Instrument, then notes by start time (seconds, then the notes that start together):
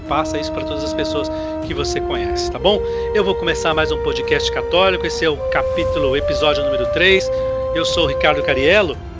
horn
0.00 D#4
1.69 F4
2.57 A#4
5.36 C5
6.17 D5
7.06 C5